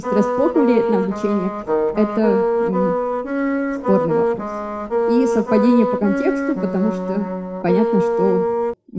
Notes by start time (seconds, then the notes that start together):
0.02 B3
0.53 A#3
1.10 G#3
1.65 D#3
1.93 G#3
2.21 A#3
2.71 B3
3.23 C#4
3.82 B3
4.08 A#3
4.38 G#3
4.89 A#3
5.45 B3
6.01 C#4
6.55 F#3
7.66 A#3